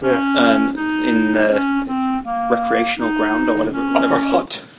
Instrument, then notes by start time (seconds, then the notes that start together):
clarinet
0.01 C#4
0.73 D#4
1.48 C#4
1.85 C4
2.23 A#3
2.96 D#4
3.69 C#4